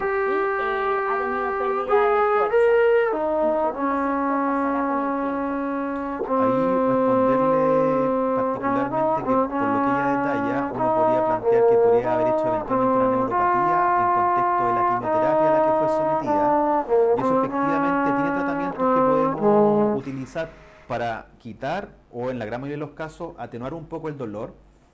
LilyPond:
\new Staff \with { instrumentName = "trombone" } { \time 4/4 \tempo 4 = 96 g'2. gis'4 | ais'4 dis'4 cis'2~ | cis'2 c'2~ | c'4.~ c'16 cis'8 dis'8 c'8 cis'8.~ |
cis'4~ cis'16 dis'4 ais4 dis'8.~ | dis'16 c'4 f'2~ f'8. | dis'2 d'4 ais8 c'8 | cis'2 c'4 gis4 | }